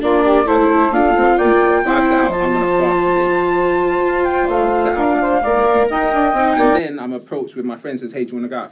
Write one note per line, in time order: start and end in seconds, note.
0.00 0.45 A#3
0.00 0.45 D4
0.00 0.23 F4
0.00 0.47 D5
0.23 0.44 G4
0.44 0.91 A3
0.44 0.92 E4
0.44 1.36 A4
0.44 0.92 C5
0.91 1.14 D4
0.91 1.85 F4
0.91 1.37 F5
1.15 1.38 C4
1.36 1.83 A#3
1.36 1.82 D5
1.36 2.30 G5
1.83 2.28 C4
1.83 2.29 E4
1.83 4.94 C5
2.28 4.01 F3
2.28 5.41 F4
2.28 4.24 A5
4.06 4.48 F4
4.24 4.47 G5
4.48 4.94 A3
4.48 5.88 F5
4.94 5.42 D4
4.94 5.17 A#4
5.20 5.41 C5
5.41 5.90 A#3
5.41 6.36 A#4
5.41 5.87 D5
5.89 6.13 D#4
5.89 6.57 D#5
5.89 6.79 G5
6.13 6.32 D4
6.32 6.56 C4
6.32 6.79 D#4
6.57 6.79 A#3
6.57 6.79 D5